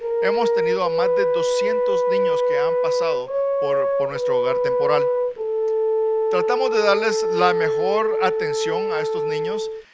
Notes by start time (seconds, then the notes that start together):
0.00 A#4
0.81 B4
3.27 C#5
4.11 B4
5.36 A4